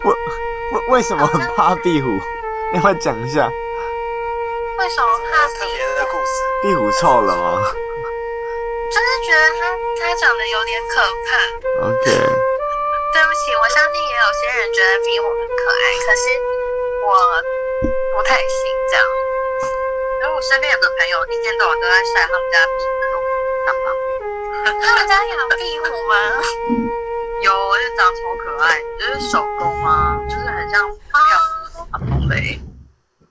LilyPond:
\new Staff \with { instrumentName = "flute" } { \time 4/4 \tempo 4 = 62 ais'2~ ais'8 a'8 ais'4~ | ais'2 c''2 | ais'1 | c''4 d''2 ais'4 |
b'2 c''2~ | c''2 ais'4 c''4~ | c''4 gis'4 ais'2~ | ais'2 gis'2 | }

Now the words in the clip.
我，为为什么很怕壁虎？你会讲一下？为什么怕特别的故事？壁虎臭了吗？就是觉得它它长得有点可怕。OK。对不起，我相信也有些人觉得壁虎很可爱，可是我不太行这样。因为我身边有个朋友，一天到晚都在晒他们家壁虎，干嘛？他们家养壁虎吗？有，就长得超可爱的，就是手工啊，就是很像阿鹏雷。